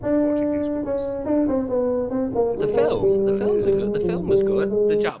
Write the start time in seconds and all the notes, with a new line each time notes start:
0.02 D4
0.85 C#4
1.25 D4
1.48 C4
1.68 B3
2.09 C4
2.34 A#3
2.58 G#3
2.73 A#3
3.00 G3
3.39 G#3
3.62 G3
3.81 G#3
4.01 F3
4.27 G3
4.69 G#3